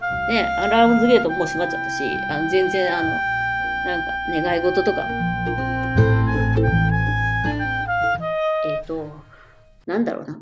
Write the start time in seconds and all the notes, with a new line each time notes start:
0.00 F5
1.27 G5
6.25 G#5
6.62 G5
6.90 G#5
7.58 G5
7.86 F5
8.19 D#5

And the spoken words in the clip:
で、ラウンズゲートもう閉まっちゃったし、あの全然あの、なんか願い事とか、えっ、ー、と、なんだろうな。